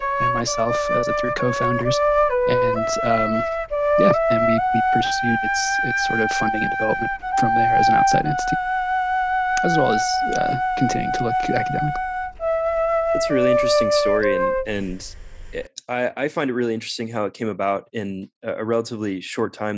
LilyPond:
\new Staff \with { instrumentName = "flute" } { \time 4/4 \tempo 4 = 131 cis''4 d''2 cis''4 | d''4 b'4 e''2 | d''4 e''4 fis''4 g''4~ | g''2.~ g''8. fis''16 |
g''2 fis''2~ | fis''1~ | fis''2. e''4~ | e''4 d''2 c''4 | }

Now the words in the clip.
and myself as the three co-founders. And um, yeah, and we we pursued its its sort of funding and development from there as an outside entity, as well as uh, continuing to look academically. That's a really interesting story, and and I, I find it really interesting how it came about in a relatively short time